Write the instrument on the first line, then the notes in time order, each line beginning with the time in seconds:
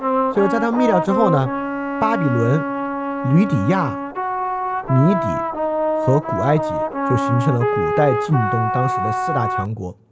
trombone
0.00 C4
0.36 C#4
0.75 D#4
1.07 C4
1.41 C#4
4.15 F#4
4.87 E4
5.53 D#4
6.22 E4
6.56 D#4
6.91 C#4
7.60 G#4
8.32 F#4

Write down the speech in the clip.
所以说，在他们灭掉之后呢，巴比伦、吕底亚、米底和古埃及就形成了古代近东当时的四大强国。